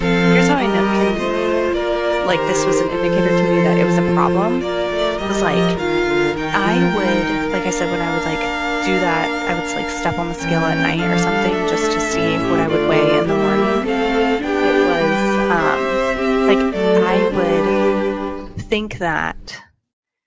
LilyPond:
<<
  \new Staff \with { instrumentName = "violin" } { \time 4/4 \tempo 4 = 104 f''4 dis''2 d''4 | c''1 | d''4 dis''4 f''4 g''4~ | g''4 f''2.~ |
f''2 g''4 f''4 | e''2 d''4 e''4 | f''4 g''2 e''4~ | e''4 d''8 c''8 b'2 | }
  \new Staff \with { instrumentName = "violin" } { \time 4/4 a'4 ais'4 c''4 ais'4~ | ais'4 a'2. | ais'1~ | ais'1~ |
ais'2. a'4~ | a'4. g'8 f'4 g'4 | a'4 g'4 b'4 c''4 | g'4 a'4 g'2 | }
  \new Staff \with { instrumentName = "viola" } { \time 4/4 c'4 g'4 f'2 | g'4 f'2.~ | f'4 g'4 f'4 dis'8 f'8 | dis'4 d'2.~ |
d'2 cis'4 d'4~ | d'4 cis'4 a4 ais4 | c'4 d'4 g'2 | c'4 a4 d'2 | }
  \new Staff \with { instrumentName = "cello" } { \time 4/4 f4 g4 a4 ais4 | dis4 f2. | ais8 a8 g8 f8 dis8 d8 dis8 f8 | g8 dis8 ais2.~ |
ais2 e4 f8 g8 | a4 a,4 d4 g4 | a4 b4 g4 c'4~ | c'4 fis4 g2 | }
>>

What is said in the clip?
Here's how I know can like this was an indicator to me that it was a problem. Was like I would like I said when I would like do that, I would like step on the scale at night or something just to see what I would weigh in the mornings. It was um like I would think that